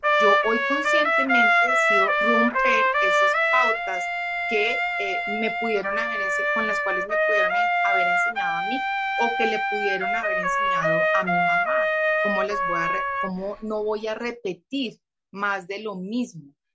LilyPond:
\new Staff \with { instrumentName = "trumpet" } { \time 4/4 \tempo 4 = 144 d''4 cis''4 d''8 e''8 f''4 | e''4 d''4 c''4 d''4 | e''4 f''2.~ | f''2 d''2~ |
d''4 dis''4 f''2 | g''1 | f''8 dis''8 cis''4 dis''4 f''4 | dis''2 cis''2 | }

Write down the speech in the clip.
Yo hoy conscientemente decido romper esas pautas que eh, me pudieron haber con las cuales me pudieron haber enseñado a mí o que le pudieron haber enseñado a mi mamá. ¿Cómo les voy a cómo no voy a repetir más de lo mismo?